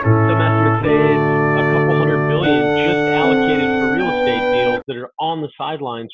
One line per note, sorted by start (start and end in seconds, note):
0.00 0.80 A2
0.00 0.80 C#4
0.00 0.82 E4
0.00 0.83 A4
0.80 2.40 D3
0.80 2.44 F#4
0.80 2.42 D5
0.86 2.46 A3
2.42 3.21 D4
2.42 4.82 D4
2.42 4.01 A4
2.42 3.98 F#5
3.21 4.01 C4
3.98 4.81 B3
3.98 4.81 B4
3.98 4.78 G5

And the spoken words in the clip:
Some estimates say it's a couple hundred billion just allocated for real estate deals that are on the sidelines